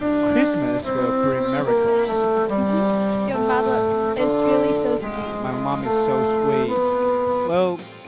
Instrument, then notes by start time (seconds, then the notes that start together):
bassoon
0.00 D4
0.84 C4
1.65 A#3
2.07 A3
2.48 G3
3.32 A3
4.16 D3
5.02 G#3
5.83 A3
6.67 B3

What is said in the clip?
Christmas will bring miracles. Mhm. Your mother is really so uh, sweet. My mom is so sweet. Well,